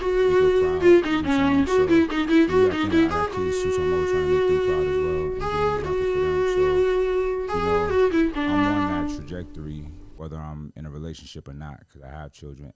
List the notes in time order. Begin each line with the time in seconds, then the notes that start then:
0.00 F#4
0.81 F4
1.04 D#4
1.23 C#4
1.66 F#4
1.88 E4
2.10 D#4
2.28 E4
2.49 F#4
2.71 D#4
2.90 E4
3.10 G#4
3.33 F#4
5.40 G#4
5.84 F#4
7.48 G#4
7.90 F#4
8.11 E4
8.35 D4